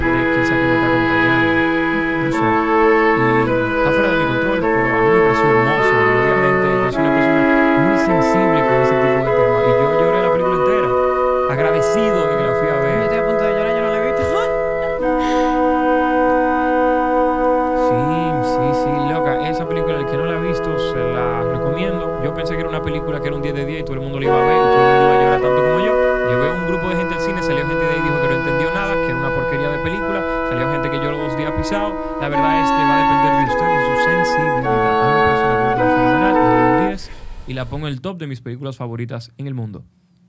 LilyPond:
<<
  \new Staff \with { instrumentName = "flute" } { \time 4/4 \tempo 4 = 52 b'2 cis''4 b'4 | cis''4 dis''4 e''2~ | e''4 dis''4 e''2~ | e''4 fis''2.~ |
fis''4 e''2.~ | e''4 fis''4 dis''4 gis''4~ | gis''1 | a''4 gis''4 fis''2 | }
  \new Staff \with { instrumentName = "oboe" } { \time 4/4 gis'2 a'4 b'4 | a'2 gis'4 a'4 | b'1~ | b'1~ |
b'1~ | b'4 cis''4 b'2~ | b'1 | cis''4 gis'4 cis''4 b'8 a'8 | }
  \new Staff \with { instrumentName = "clarinet" } { \time 4/4 e'1~ | e'4 fis'4 e'4. fis'8 | gis'4 fis'4 gis'2~ | gis'4 dis'2.~ |
dis'4 gis'2.~ | gis'4 fis'2 e'4~ | e'1~ | e'2. dis'4 | }
  \new Staff \with { instrumentName = "bassoon" } { \time 4/4 e2 a4 gis4 | a4 gis8 fis8 cis'4 c'4 | b2 e2~ | e4 b2.~ |
b4 e2.~ | e4 ais4 b4 e4~ | e2 e'4 dis'4 | cis'4 b4 a4 b4 | }
>>